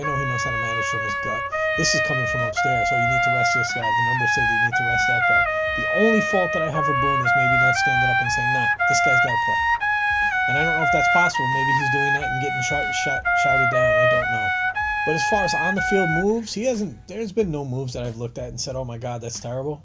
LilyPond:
\new Staff \with { instrumentName = "trumpet" } { \time 4/4 \tempo 4 = 118 cis''2. dis''4~ | dis''4 f''2~ f''16 fis''16 ais''8~ | ais''16 gis''4 fis''4 f''8 dis''4~ dis''16~ | dis''4~ dis''16 cis''4 f''4 g''8.~ |
g''16 gis''4 f''4 ais''4 gis''8.~ | gis''16 fis''4 f''4 ais''4 gis''8. | fis''2 f''4 dis''4 | fis''4 gis''2 fis''4 | }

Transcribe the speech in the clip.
I know he knows how to manage from his gut. This is coming from upstairs. So you need to rest this guy. The numbers say that you need to rest that guy. The only fault that I have for Boone is maybe not standing up and saying, nah, this guy's got to play. And I don't know if that's possible. Maybe he's doing that and getting sh- sh- shouted down. I don't know. But as far as on the field moves, he hasn't. There's been no moves that I've looked at and said, "Oh my God, that's terrible."